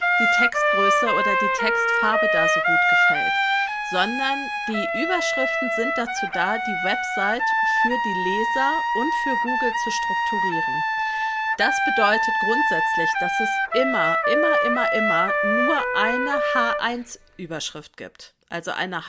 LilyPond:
\new Staff \with { instrumentName = "trumpet" } { \time 4/4 \tempo 4 = 114 f''4 d''4 c''4 ais'4 | dis''4 f''4 g''4 gis''4~ | gis''4 e''2~ e''8 fis''16 g''16 | fis''2 a''4 ais''4~ |
ais''2 a''8 ais''4. | a''2 g''4 a''4~ | a''4 g''4 e''4 d''4 | e''4 d''4 b'4 d''4 | }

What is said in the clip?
die Textgröße oder die Textfarbe da so gut gefällt, sondern die Überschriften sind dazu da, die Website für die Leser und für Google zu strukturieren. Das bedeutet grundsätzlich, dass es immer, immer, immer, immer nur eine H1-Überschrift gibt also eine